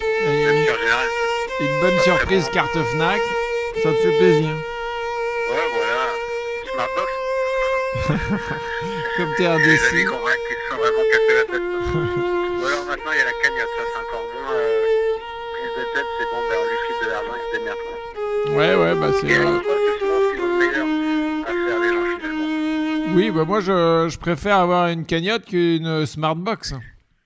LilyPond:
\new Staff \with { instrumentName = "violin" } { \time 4/4 \tempo 4 = 81 a'4 ais'4 c''4 ais'4~ | ais'4 a'4 ais'2~ | ais'4 c''2 ais'4~ | ais'2~ ais'8 a'4 f'8~ |
f'4. ais'2 a'8~ | a'8 ais'2.~ ais'8~ | ais'8 gis'4 g'8 f'8 gis'8 g'8 f'8 | dis'4 f'4 dis'2 | }